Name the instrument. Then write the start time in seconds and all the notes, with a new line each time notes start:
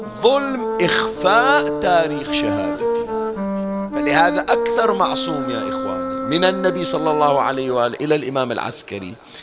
bassoon
0.00 G#3
0.56 A3
1.14 D3
2.24 D4
2.78 A#3
3.05 A3
3.34 G3
3.89 D4
4.46 A#3
4.99 C4